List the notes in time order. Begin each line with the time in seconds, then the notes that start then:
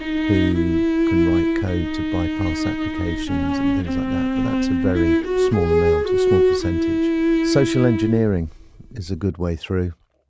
0.00 D#4
0.54 E4
1.66 D#4
3.27 C#4
3.85 C4
4.94 E4
5.24 F#4
5.52 G#4
6.05 F#4
6.60 E4